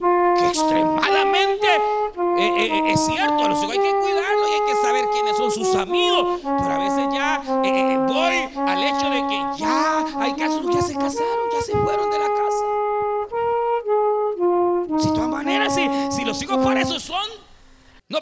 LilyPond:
\new Staff \with { instrumentName = "saxophone" } { \time 4/4 \tempo 4 = 113 f'4 dis'4 g'4 gis'4 | f'4 dis'4 d'4 g'4 | gis'2~ gis'8 fis'8 f'4 | cis'2 c'2 |
cis'2 dis'4 cis'8 dis'8 | f'8 cis'8 ais'4 gis'2~ | gis'4 ais'4 gis'4 f'4 | dis'4 cis'2 c'4 | }